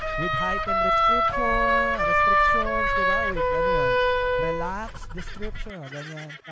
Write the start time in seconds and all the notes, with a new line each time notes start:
0.00 D#5
0.66 E5
1.31 C#5
1.98 D5
2.64 C#5
3.36 B4